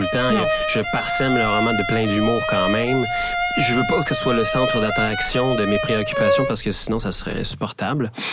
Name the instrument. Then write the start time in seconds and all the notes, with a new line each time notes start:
violin
0.00 D#5
0.83 F5
2.03 D#5
2.85 F5
4.08 D#5
4.89 F5
5.10 F#5
5.32 D#5
6.12 C#5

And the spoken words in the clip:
le temps. Je parsème le roman de plein d'humour quand même je veux pas que ce soit le centre d'attraction de mes préoccupations parce que sinon ça serait insupportable.